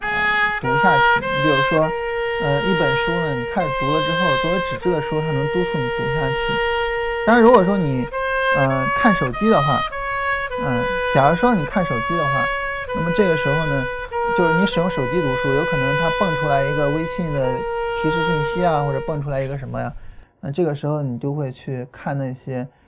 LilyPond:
\new Staff \with { instrumentName = "oboe" } { \time 4/4 \tempo 4 = 100 gis'4 ais'4 c''4 ais'4~ | ais'2 c''2 | ais'1~ | ais'4. c''4 cis''4 dis''8~ |
dis''8 cis''4 b'2 cis''8~ | cis''4. b'2 ais'8~ | ais'8 b'2.~ b'8~ | b'4 ais'2. | }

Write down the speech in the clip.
啊读下去。你比如说，呃，一本书呢，你开始读了之后，作为纸质的书，它能督促你读下去。当然，如果说你呃看手机的话，嗯，假如说你看手机的话，那么这个时候呢，就是你使用手机读书，有可能它蹦出来一个微信的提示信息啊，或者蹦出来一个什么呀？那这个时候你就会去看那些